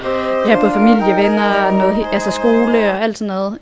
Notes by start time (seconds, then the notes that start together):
0.00 C4 G4 C5 D#5
0.50 D4 F4 F5
0.73 A#4
0.98 D#4 G5
1.22 G#5
1.49 G3 A#5
1.98 G#3 C5 G#5